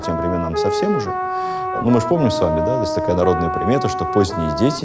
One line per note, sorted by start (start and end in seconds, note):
0.00 0.53 E4
0.53 1.05 G#4
1.05 1.86 F#4
1.87 2.14 E4
2.14 3.20 D#4
3.21 4.28 F#4
4.29 4.82 E4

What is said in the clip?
тем временам совсем уже. Ну, мы же помним с вами, да, есть такая народная примета, что поздние дети